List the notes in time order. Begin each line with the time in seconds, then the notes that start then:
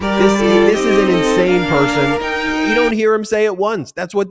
0.00 G3 G4 A#4 D5
0.37 F4 A4
0.72 C4 D#4 G4 D#5
1.10 A4
1.46 A#3 D4 A#4 F5
2.20 D#4 G5